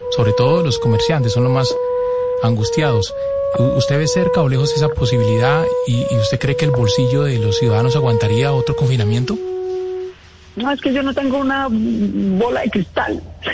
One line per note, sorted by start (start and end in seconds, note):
0.00 0.69 B4
0.69 1.16 A#4
1.17 2.59 B4
2.59 3.06 A#4
3.07 4.01 C#5
4.01 4.48 B4
4.50 4.95 A#4
4.95 5.90 B4
5.90 6.37 C#5
6.39 7.30 B4
7.30 8.95 A#4
8.95 9.19 G#4
9.20 10.14 F#4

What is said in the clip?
Sobre todo los comerciantes son los más angustiados. ¿Usted ve cerca o lejos esa posibilidad y, usted cree que el bolsillo de los ciudadanos aguantaría otro confinamiento? No, es que yo no tengo una bola de cristal.